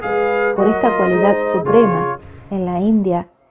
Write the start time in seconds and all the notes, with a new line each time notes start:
0.00 G#3 G#4 B4 F5
0.55 F#3 F#4 A#4 D#5
0.84 F4
1.11 G#3 D#4 C5
1.62 C#3 F4 G#4 C#5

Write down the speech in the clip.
Por esta cualidad suprema, en la India,